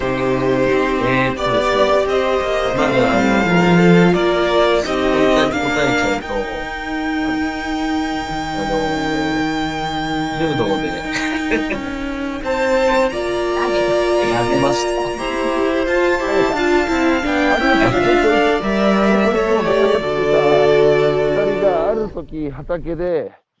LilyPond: <<
  \new Staff \with { instrumentName = "violin" } { \time 4/4 \tempo 4 = 87 c''2 d''4 dis''4 | f''2 d''4 dis''4 | f''4 g''2.~ | g''1~ |
g''2 a''4 ais''4~ | ais''2. a''4~ | a''4 g''4 f''4 e''4~ | e''8 d''2.~ d''8 | }
  \new Staff \with { instrumentName = "violin" } { \time 4/4 g'2 d''4 c''4~ | c''4 ais'8 a'8 ais'4 g'4 | ais'1~ | ais'1~ |
ais'2 c''4 d''4~ | d''2 c''2 | f''4. e''4 d''4. | cis''4 a'2. | }
  \new Staff \with { instrumentName = "viola" } { \time 4/4 dis'2 g'2 | c'4 f'2 dis'4 | d'4 dis'2.~ | dis'1~ |
dis'2. f'4~ | f'2 g'4 f'8 g'8 | f'8 e'8 d'8 e'8 f'8 a'8 ais'4 | a'8 g'8 fis'2. | }
  \new Staff \with { instrumentName = "cello" } { \time 4/4 c4 c'4 b4 c'8 ais8 | a8 g8 f4 ais4 c'4 | ais4 dis'2. | dis1 |
dis'4 cis'4 c'4 ais4~ | ais2 e'4 f'8 e'8 | d'8 c'8 b8 cis'8 d'4 g4 | a4 d2. | }
>>